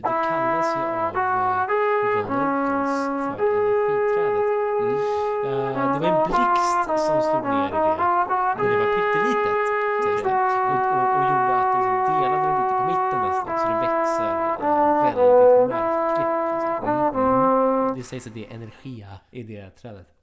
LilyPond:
\new Staff \with { instrumentName = "trombone" } { \time 4/4 \tempo 4 = 107 e'2 fis'4 gis'4 | cis'2 gis'2~ | gis'2~ gis'16 cis'8 dis'8 f'8.~ | f'16 dis'4 cis'8 dis'8 f'8 fis'8 gis'8.~ |
gis'2~ gis'16 fis'4.~ fis'16~ | fis'1 | e'2 d'4 b4 | e'2 d'8 c'4. | }